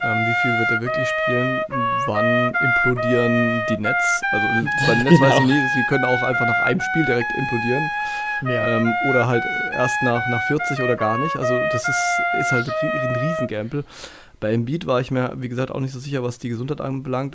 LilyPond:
\new Staff \with { instrumentName = "trumpet" } { \time 4/4 \tempo 4 = 142 f''2 dis''2 | cis''4 dis''4 f''4 dis''4~ | dis''4 f''4 g''4 gis''4 | ais''4 gis''4 fis''4 f''4 |
fis''4 gis''2. | dis''4 f''4 fis''4 gis''4 | fis''4 f''8 dis''8 cis''4 dis''4 | f''2 dis''2 | }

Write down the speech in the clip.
Ähm, wie viel wird er wirklich spielen? Wann implodieren die Nets? Also bei den Nets genau. weißt du nie, sie können auch einfach nach einem Spiel direkt implodieren. Ja. Ähm, oder halt erst nach, nach 40 oder gar nicht. Also das ist, ist halt ein Riesengamble. Bei Embiid war ich mir, wie gesagt, auch nicht so sicher, was die Gesundheit anbelangt.